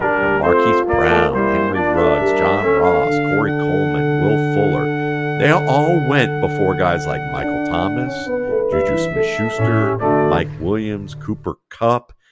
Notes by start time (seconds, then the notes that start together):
0.00 G3 D4 G4 A#4
0.42 A3 C4 F4 C5
0.88 A#3 D5
1.08 A3
1.32 G3 E4 C5
1.74 D4 F4 D5
1.96 A3 E5
2.18 G3 A#4
2.61 A3 C#4 A4
2.83 F5
3.03 D3 D4
3.46 F#5
7.41 D4
8.05 C#4
8.26 B3 B4
8.49 A3
8.70 G3 E5
8.90 E3
9.13 A3 A4
9.57 A2 C#4
9.79 G4
9.99 D3 A3 F#4 D5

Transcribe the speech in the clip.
You know, Marquise Brown, Henry Ruggs, John Ross, Corey Coleman, Will Fuller. They all went before guys like Michael Thomas, Juju Smith Schuster, Mike Williams, Cooper Kupp,